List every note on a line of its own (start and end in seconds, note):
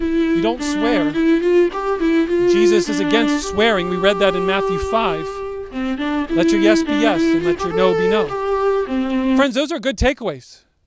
0.00 0.56 E4
0.58 1.14 D4
1.14 1.40 E4
1.40 1.69 F4
1.72 2.00 G4
2.00 2.27 E4
2.27 2.84 F4
2.86 3.42 D4
3.42 5.71 G4
5.71 5.98 C4
5.98 6.26 D4
6.29 6.86 E4
6.86 7.13 D4
7.13 7.41 E4
7.41 7.55 F4
7.58 7.70 G4
7.70 8.27 A4
8.28 8.85 G4
8.86 9.43 C4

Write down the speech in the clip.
you don't swear. Jesus is against swearing. We read that in Matthew 5. Let your yes be yes and let your no be no. Friends, those are good takeaways.